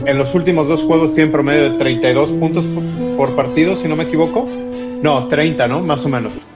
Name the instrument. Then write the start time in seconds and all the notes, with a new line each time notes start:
tuba
0.00 C#4
0.73 D#4
1.50 E4
2.25 E3
2.97 B3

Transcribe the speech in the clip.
los últimos dos juegos tienen promedio de 32 puntos por, partido, si no me equivoco. No, 30, ¿no? Más o menos.